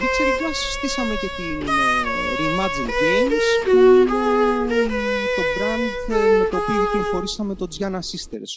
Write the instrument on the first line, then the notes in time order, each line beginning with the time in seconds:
viola
0.00 C5
0.39 C#5
1.67 D#5
2.04 C#5
2.87 B4
3.30 A#4
3.65 F#4
4.07 G#4
4.70 A#4
4.89 B4
6.10 A4
6.51 G#4